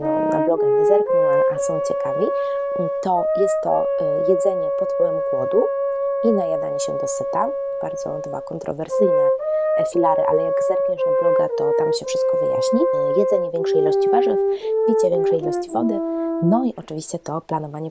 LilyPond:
\new Staff \with { instrumentName = "horn" } { \time 4/4 \tempo 4 = 115 dis'4 gis'4 c''4 cis''4~ | cis''2 dis''4 cis''4~ | cis''1~ | cis''1~ |
cis''4 c''4 dis''4 cis''4~ | cis''4 c''4 ais'4 c''4~ | c''2 g'2 | a'4 g'8 f'8 e'2 | }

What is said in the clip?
no, na bloga nie zerkną, a, a są ciekawi, mm, to jest to e, jedzenie pod wpływem głodu i najadanie się do syta. Bardzo dwa kontrowersyjne e, filary, ale jak zerkniesz na bloga, to tam się wszystko wyjaśni. Jedzenie większej ilości warzyw, picie większej ilości wody, no i oczywiście to planowanie